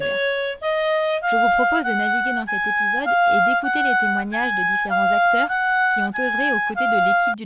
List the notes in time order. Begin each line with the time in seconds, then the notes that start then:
0.00 C#5
0.61 D#5
1.21 F5
1.82 F#5
2.46 G#5
3.04 F5
3.63 F#5
4.31 G#5
4.89 F5
5.48 F#5
6.12 G#5
6.75 F5